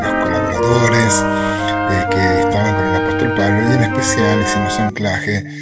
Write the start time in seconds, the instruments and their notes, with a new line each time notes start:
0.00 bassoon C4, clarinet D#4, oboe G4, flute D#5
0.28 oboe A4
0.52 bassoon A#3, clarinet F4, oboe A#4, flute D5
0.78 bassoon G#3
1.03 bassoon G3, clarinet D#4, flute D#5
1.55 bassoon G#3, oboe C5, flute F5
2.05 bassoon A#3, clarinet D4, oboe A#4
2.57 bassoon D#3, clarinet D#4, flute G5
3.37 bassoon D#4
3.63 bassoon D4
3.89 bassoon C4, oboe C5
4.17 bassoon A#3
4.39 bassoon G#3, flute F#5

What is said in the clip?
los colaboradores eh, que estaban con el apóstol Pablo y en especial hicimos anclaje